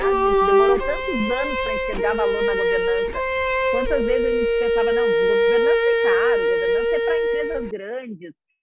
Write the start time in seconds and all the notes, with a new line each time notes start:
0.00 G4
0.79 C5
1.97 A#4
3.13 C5
3.86 A#4